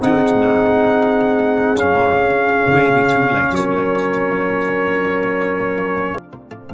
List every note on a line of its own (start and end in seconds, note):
0.00 1.75 C4
0.00 1.76 D#4
0.00 3.53 G#4
0.00 1.78 F#5
1.75 2.63 C#4
1.75 6.18 C#4
1.75 3.54 F5
2.67 3.51 C#3
3.51 6.15 F#3
3.51 6.18 A#4
3.51 6.18 C#5